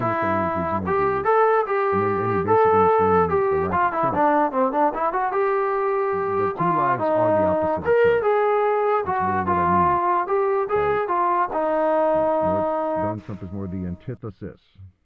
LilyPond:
\new Staff \with { instrumentName = "trombone" } { \time 4/4 \tempo 4 = 146 e'2 g'4 a'4 | g'2 a'2 | g'4 f'8 e'8 d'4 c'8 d'8 | e'8 fis'8 g'2. |
f'4 dis'2 ais'4 | gis'2 fis'4 f'4~ | f'4 g'4 gis'4 f'4 | dis'1 | }